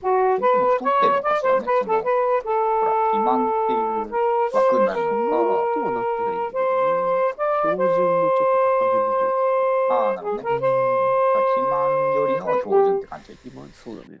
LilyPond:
\new Staff \with { instrumentName = "saxophone" } { \time 4/4 \tempo 4 = 147 fis'4 b'4 cis''4 d''8 c''8 | b'8 a'8 b'4 a'2~ | a'2 ais'4 c''4 | ais'1 |
c''2 d''4 c''4~ | c''1~ | c''4 gis'8 ais'8 c''2~ | c''2~ c''8 b'8 g'4 | }